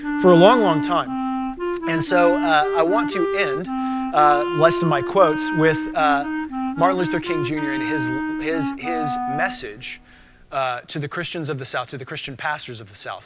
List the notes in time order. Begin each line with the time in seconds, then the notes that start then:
0.00 D4
1.03 C4
1.57 F4
1.79 E4
2.05 D4
2.60 G4
2.85 D4
3.10 G4
3.63 C4
4.15 F4
5.16 D#4
5.97 C#4
6.20 D#4
6.49 C4
6.74 C#4
6.95 D#4
7.23 F4
7.54 D#4
8.49 C#4
8.81 B3